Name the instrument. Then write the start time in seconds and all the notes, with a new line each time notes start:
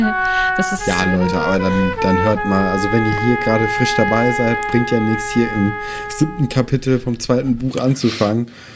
oboe
0.00 F#4
0.78 G#4
1.19 A#4
1.58 B4
1.96 A4
2.35 G#4